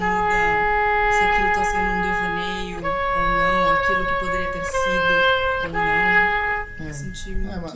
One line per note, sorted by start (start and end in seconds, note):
0.00 2.82 G#4
2.82 4.72 C#5
4.72 5.68 C5
5.73 6.68 G#4